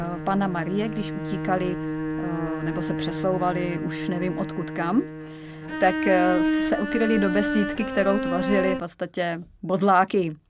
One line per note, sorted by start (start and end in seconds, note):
0.00 5.69 D#3
5.69 6.72 D#4
6.72 7.75 D4
7.79 8.80 C4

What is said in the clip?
pana Marie, když utíkali uh, nebo se přesouvali už nevím odkud kam, tak eh, se ukryli do besídky, kterou tvořili v podstatě bodláky.